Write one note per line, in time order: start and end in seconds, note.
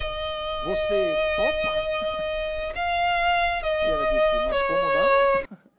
0.00 2.73 D#5
2.75 3.62 F5
3.62 4.51 D#5
4.51 5.42 C#5